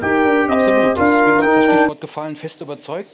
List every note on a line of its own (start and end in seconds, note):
0.00 0.24 D#4
0.00 0.95 G4
0.00 0.48 A#4
0.00 0.48 G5
0.24 0.47 D4
0.47 0.95 C4
0.47 0.96 C5
0.47 0.96 D#5
0.95 1.43 D4
0.95 1.43 F4
0.95 1.89 A#4
0.95 1.41 F5
1.41 1.66 D#4
1.41 1.89 D#4
1.41 1.89 G5
1.66 1.89 D4